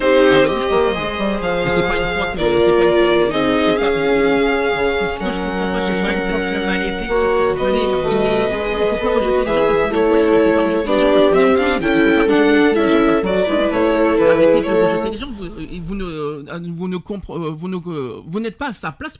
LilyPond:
<<
  \new Staff \with { instrumentName = "violin" } { \time 4/4 \tempo 4 = 127 c''4 dis''2 f''4~ | f''4 d''2 dis''4 | f''2. fis''4~ | fis''1 |
dis''1 | e''4 cis''2 d''4 | e''8 f''8 g''4 fis''4 e''4 | d''4 cis''4 b'4 cis''4 | }
  \new Staff \with { instrumentName = "viola" } { \time 4/4 g'4 c''2.~ | c''4 ais'2 gis'4~ | gis'2. ais'4~ | ais'2. cis''4 |
b'1~ | b'4 a'2 g'4~ | g'4 a'2.~ | a'8 b'4 a'4 gis'8 a'4 | }
  \new Staff \with { instrumentName = "viola" } { \time 4/4 dis'4 g'4 gis'2~ | gis'4 f'2 dis'4 | cis'1~ | cis'2. fis'4~ |
fis'2 gis'4 a'8 fis'8 | gis'4 e'2 d'4 | c'8 d'8 e'4 d'4 e'4 | fis'8 e'2.~ e'8 | }
  \new Staff \with { instrumentName = "bassoon" } { \time 4/4 c'4. ais8 gis8 g8 f4~ | f4 ais2 c'4 | cis'2 cis4 fis4~ | fis2. ais4 |
b4 a4 gis4 b4 | e4 a2 b4 | c'4 cis'4 d'4 cis'4 | fis8 gis8 a4 e4 a4 | }
>>